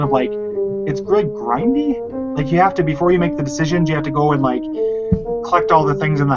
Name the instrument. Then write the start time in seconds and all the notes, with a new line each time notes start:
tuba
0.01 G#3
0.53 G3
1.05 G#3
1.57 A#3
2.11 C4
2.62 C#4
3.16 D4
3.69 D#4
4.74 A3
5.24 A#3
5.53 A3
5.79 G3